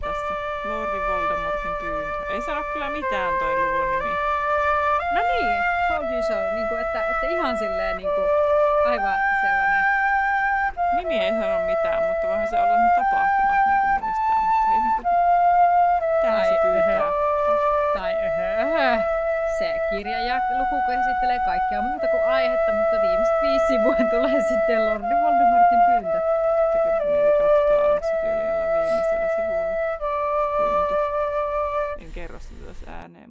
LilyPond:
\new Staff \with { instrumentName = "flute" } { \time 4/4 \tempo 4 = 60 d''2. c''4 | d''4 f''4 e''2 | d''4 g''4.~ g''16 f''16 e''4~ | e''8 f''8 g''4 a''4 f''4 |
e''4 d''4 e''2 | fis''2 e''2~ | e''4 f''4 e''4 d''4 | e''2 d''2 | }